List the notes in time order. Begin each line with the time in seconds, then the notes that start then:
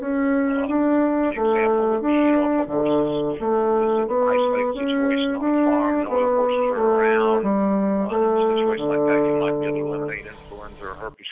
0.00 C#4
0.67 D4
1.35 A3
2.01 D4
2.67 D3
3.40 A3
4.07 B3
4.74 C#4
5.39 D4
6.08 B3
6.75 A3
7.42 G3
8.09 A3
8.77 D3